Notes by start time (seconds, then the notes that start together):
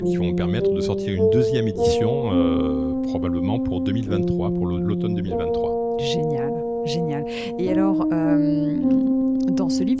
0.00 F3
0.58 G3
1.16 A3
1.76 A#3
2.30 C4
4.09 F3
5.30 A#3
7.66 D#4
8.23 D4
8.81 C4